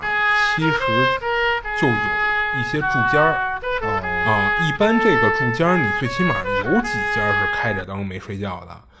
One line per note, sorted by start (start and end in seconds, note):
0.01 0.60 G#4
0.60 0.79 A#4
0.79 1.19 C5
1.21 1.61 A#4
1.64 2.79 G#4
2.79 3.60 F#4
3.62 3.80 B4
3.80 4.00 A4
4.02 4.79 G#4
4.79 5.60 A4
5.65 6.04 G#4
6.04 6.44 C#5
6.44 6.64 B4
6.64 6.82 F#4
6.82 7.83 G#4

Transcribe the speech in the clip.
其实就有一些住家儿哦，啊，一般这个住家儿你最起码有几家是开着灯没睡觉的，